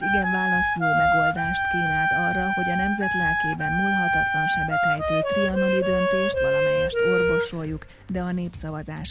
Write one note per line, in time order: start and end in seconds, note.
0.00 0.23 G5
0.23 0.78 G#5
0.79 1.34 F5
1.34 2.99 G5
2.99 3.55 G#5
3.58 4.69 G5
4.69 4.97 F5
4.98 5.23 D#5
5.23 5.51 C#5
5.53 5.81 C5
5.81 6.34 C#5
6.34 6.89 C5
6.92 7.48 A#4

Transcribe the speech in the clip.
igen válasz jó megoldást kínált arra, hogy a nemzet lelkében múlhatatlan sebetejtő trianoni döntést valamelyest orvosoljuk, de a népszavazás